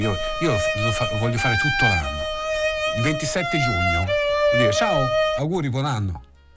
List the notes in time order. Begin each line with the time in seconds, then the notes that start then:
0.01 D#5
1.36 G5
2.02 D#5
3.38 F5
4.07 D5
4.72 D#5